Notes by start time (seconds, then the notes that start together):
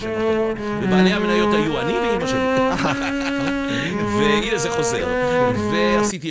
0.01 A3
0.56 G#3
0.83 F#3
1.11 G#3
1.66 A#3
2.21 C4
2.75 C#4
3.90 G#3
4.43 A#3
5.01 B3
5.54 G#3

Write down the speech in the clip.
שם החברה. ובעלי המניות היו אני ואימא שלי. והנה זה חוזר. ועשיתי